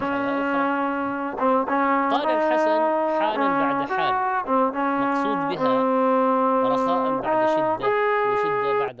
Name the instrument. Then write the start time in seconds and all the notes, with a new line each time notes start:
trombone
0.00 C#4
1.38 C4
1.68 C#4
2.22 D#4
3.34 C#4
3.89 F#4
4.46 C4
4.72 C#4
5.56 C4
7.24 D#4
7.82 G#4